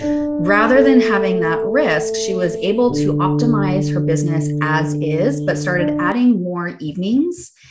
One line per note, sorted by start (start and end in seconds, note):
0.00 0.72 D4
0.72 2.88 A3
2.89 5.77 D3
5.77 6.12 D4